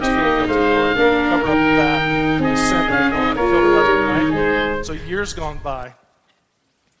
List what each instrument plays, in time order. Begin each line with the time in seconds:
0.00 tuba C4, viola D#4, oboe G4 D#5
0.22 tuba A#3
0.47 tuba G#3, oboe C5 F5
0.95 tuba A#3, viola D4, oboe A#4
1.44 tuba D#3, viola D#4, oboe G5
2.38 tuba C4, oboe G#4 D#5
2.87 viola C#4, tuba C#4, oboe F5
3.10 tuba C4, viola D#4, oboe D#5
3.35 tuba A#3, viola F4, oboe A#4 C#5
3.60 tuba G#3
3.84 tuba G3, viola D#4
4.12 tuba D#3
4.29 tuba G#3, oboe G#4 C5